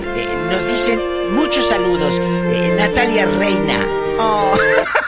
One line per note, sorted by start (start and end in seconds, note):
0.00 0.97 A3
0.00 2.66 F4
0.00 1.48 C5
0.00 0.96 F5
0.96 1.93 A#3
0.96 1.93 D5
1.48 2.44 A#4
1.95 2.92 F3
1.95 2.92 C5
2.44 3.41 A4
2.67 2.90 D#4
2.90 3.86 G3
2.90 3.87 D4
2.90 4.37 A#4
3.42 4.37 G4
3.86 4.83 D#3
3.86 4.84 D#4
4.37 4.84 A4
4.37 4.84 C5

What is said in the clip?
eh, nos dicen muchos saludos. Eh, Natalia Reina. Oh.